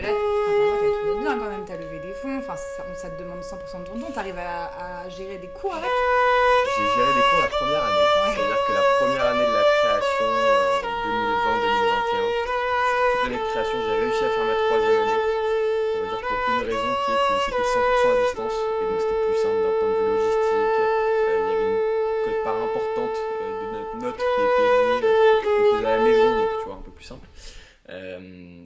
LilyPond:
\new Staff \with { instrumentName = "violin" } { \time 4/4 \tempo 4 = 72 gis'2 cis''2~ | cis''2. b'4 | cis''4 d''4 cis''4 d''4 | cis''4 ais'2 b'4 |
a'2.~ a'8 b'8 | cis''4 b'4 a'2~ | a'1~ | a'4 b'4 a'8 gis'8 a'4 | }